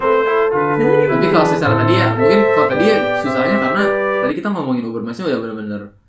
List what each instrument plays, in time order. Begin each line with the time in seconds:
0.00 tuba A3, trombone C4, horn B4, trumpet C5
0.26 trombone E4, horn A4
0.51 tuba D3, trombone F4, trumpet B4
0.81 trombone B3
1.08 tuba E3, trombone E4, horn G#4
1.35 trombone D4
1.60 tuba A2, trombone C4, horn E4, trumpet A4
2.14 tuba A3, trombone A4, horn C5, trumpet E5
2.69 tuba B3, trombone G4, horn D5, trumpet G5
3.24 tuba C4, horn C5, trumpet E5
3.77 tuba G3, horn B4, trumpet D5